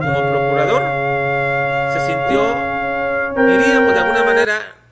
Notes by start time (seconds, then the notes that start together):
0.00 C#3 G#4 C#5 F5
2.28 C#4
3.35 C4 A#4 G5
3.91 A#3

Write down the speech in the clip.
como procurador se sintió, diríamos de alguna manera,